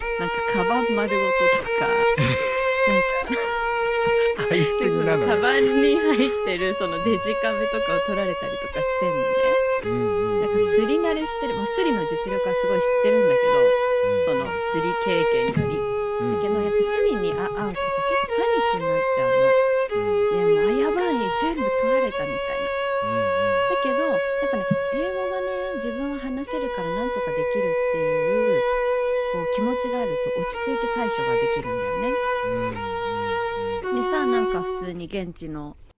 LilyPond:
\new Staff \with { instrumentName = "violin" } { \time 4/4 \tempo 4 = 55 ais'4 c''8 ais'8 c''4 ais'4 | gis'2 cis''2 | c''4 gis'4~ gis'16 ais'4 b'8.~ | b'4~ b'16 ais'4 gis'4.~ gis'16~ |
gis'16 cis''8 ais'8 c''4 gis'4 ais'8 c''16~ | c''16 cis''2.~ cis''8.~ | cis''16 b'2.~ b'8. | ais'4 b'4 ais'4 fis'4 | }